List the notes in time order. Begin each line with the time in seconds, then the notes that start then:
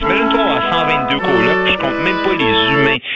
0.00 A3 C#4 E4 A4
0.60 G#3 B3 B4
1.17 F#3 F#4 A4 D5
1.77 G#3 E4 B4
2.37 A3 A4 C#5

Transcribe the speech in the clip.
Imagine-toi à 122 colocs, je compte même pas les humains.